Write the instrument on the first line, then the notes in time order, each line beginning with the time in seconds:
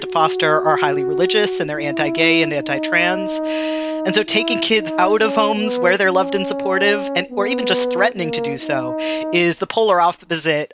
horn
0.00 F#4
1.72 E4
2.55 D#4
4.26 E4
4.74 D#4
5.17 C#4
5.55 B3
6.03 C#4
7.29 B3
8.15 A#3
8.57 D#4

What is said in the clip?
to foster are highly religious and they're anti gay and anti trans. And so taking kids out of homes where they're loved and supportive and or even just threatening to do so is the polar opposite